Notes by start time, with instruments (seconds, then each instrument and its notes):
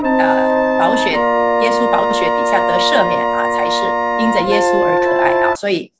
0.00 tuba C4, trombone D#4, horn C5, trumpet A5
1.11 tuba A#3, trombone F4, horn D5, trumpet A#5
4.45 tuba F4, horn C5, trumpet A5
5.04 trombone E4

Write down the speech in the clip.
呃宝血耶稣宝血底下得赦免啊，才是因着耶稣而可爱啊。所以。